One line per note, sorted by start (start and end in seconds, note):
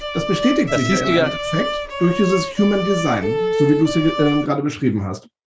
0.00 0.64 D5
0.67 1.23 E5
1.23 1.87 D5
1.89 2.53 C#5
2.56 3.20 D5
3.21 3.85 A4
3.85 4.46 D5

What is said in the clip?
das bestätigt das sich ja im Endeffekt durch dieses Human Design, so wie du es äh, gerade beschrieben hast.